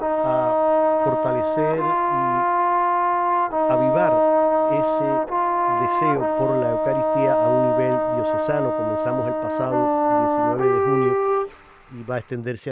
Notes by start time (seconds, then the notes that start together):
0.00 D#4
1.77 F4
3.51 D#4
5.27 F4
6.19 D#4
9.69 D4
10.59 G4